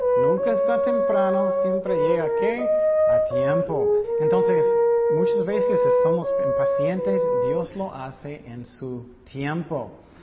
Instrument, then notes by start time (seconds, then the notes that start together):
horn
0.00 B4
0.36 C#5
1.85 B4
2.20 A#4
2.58 D#5
3.30 C#5
3.68 G#4
4.03 A#4
5.49 B4
6.21 C#5
6.95 B4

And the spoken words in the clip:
nunca está temprano, siempre llega ¿qué? A tiempo. Entonces, muchas veces somos impacientes, Dios lo hace en su tiempo.